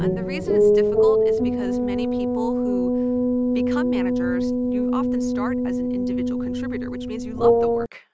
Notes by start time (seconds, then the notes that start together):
0.00 F#3
0.48 G#3
0.94 A3
1.38 B3
7.40 A#3